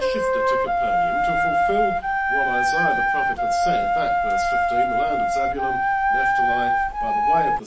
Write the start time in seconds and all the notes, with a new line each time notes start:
0.00 C5
0.66 F5
2.01 G5
3.36 F5
5.56 G5
6.91 G#5